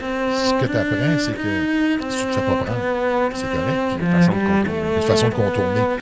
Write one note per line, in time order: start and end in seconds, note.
0.00 0.66 C4
0.66 1.33 D4
1.36 1.99 D#4
1.99 2.66 C4
2.67 3.31 B3
3.31 3.98 C4
4.01 4.32 F3
4.32 4.65 G3
4.66 5.32 A3
5.32 5.98 B3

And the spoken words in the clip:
ce que tu apprends, c'est que si tu te fais pas prendre, c'est correct. Une façon de contourner. Une façon de contourner.